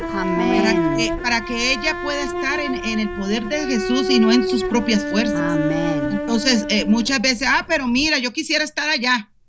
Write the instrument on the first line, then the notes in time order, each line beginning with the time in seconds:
cello
0.00 E4
1.18 F4
3.52 F#4
4.70 D4